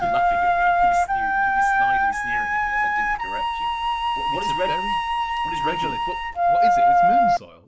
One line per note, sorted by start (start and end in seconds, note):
0.00 1.05 F5
1.07 2.11 G5
2.11 3.16 G#5
3.18 6.33 A#5
6.34 7.37 F5